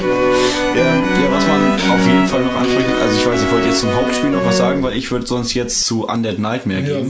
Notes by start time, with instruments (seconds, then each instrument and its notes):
0.00 cello B2, viola D4, violin F#4 B4
0.53 cello B3, violin B4 F#5
0.76 cello E3, violin G5
1.03 cello F#3, violin F#5
1.27 cello G3, viola C#4, violin E5
1.56 viola B3
1.77 cello F#3, viola C#4, violin A#4 F#5
2.05 violin E5
2.29 cello B2, viola B3, violin F#4 D#5
2.81 cello B3, viola D#4
3.30 cello A#3, viola C#4, violin E5
3.80 cello B3, viola B3, violin D#5
4.30 cello F#3, viola A#3, violin C#5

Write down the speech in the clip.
Ähm, ja, was man auf jeden Fall noch ansprechen, also ich weiß, ich wollte jetzt zum Hauptspiel noch was sagen, weil ich würde sonst jetzt zu Undead Nightmare Ja, gehen.